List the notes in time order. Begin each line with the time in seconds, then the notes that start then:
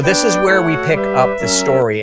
0.00 B3 D4 D5 G5
0.44 A3 E4 C#5 F#5
0.68 F#4
0.91 G3 G4 B4 E5
1.37 F#3 C#4 A#4